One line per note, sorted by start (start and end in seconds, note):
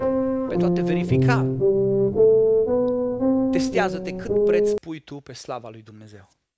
0.00 0.53 C4
0.53 1.06 F3
1.09 1.59 C3
1.59 2.12 G3
2.15 2.66 A3
2.66 3.19 B3
3.19 3.72 C4
3.72 4.26 F#3
4.28 4.78 G#3